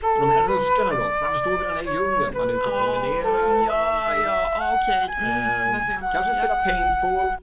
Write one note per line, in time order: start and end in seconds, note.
0.02 0.47 A4
0.47 0.90 B4
0.90 1.83 D5
1.85 2.31 C#5
2.33 3.23 B4
3.23 3.68 A4
3.68 4.60 E5
4.60 5.06 F#5
5.07 5.99 G#5
6.00 7.38 F#5